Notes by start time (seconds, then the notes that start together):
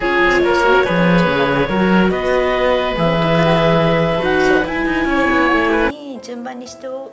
0.00 C#4 F4 G#4 C#5
0.24 C4
0.43 A#3 A#4
0.63 F#4
0.84 F3 G#4 B4
1.26 C#3
1.68 F#3 F#4 A#4
2.10 B3 B4 D#5
2.96 E3 G#4 E5
4.18 D#4 F#4 F#5
4.64 E4 G#5
4.85 D#4
5.05 C#4 C#5
5.30 B3
5.51 A3
5.71 B4